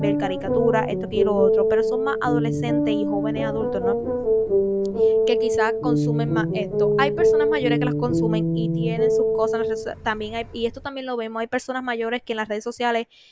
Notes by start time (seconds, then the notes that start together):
0.00 D4
0.21 C#4
0.47 B3
0.89 F#3
1.15 G3
1.35 A3
2.24 D3
2.67 D4
3.36 C#4
3.60 B3
3.81 A#3
4.05 B3
4.24 A3
4.49 G3
4.94 A3
5.81 D3
6.28 E3
6.49 F#3
6.71 G#3
7.17 A3
7.61 D3
8.08 E3
8.96 A3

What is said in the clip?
ver caricaturas, esto, que y lo otro, pero son más adolescentes y jóvenes adultos, ¿no? Que quizás consumen más esto. Hay personas mayores que las consumen y tienen sus cosas en las redes sociales. También hay, y esto también lo vemos, hay personas mayores que en las redes sociales